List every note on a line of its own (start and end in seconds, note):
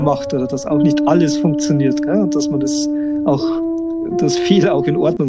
0.00 0.68 C#4
0.68 3.36 D4
3.39 4.10 E4
4.10 5.17 F4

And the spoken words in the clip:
macht oder dass auch nicht alles funktioniert gell? und dass man das auch dass Fehler auch in Ordnung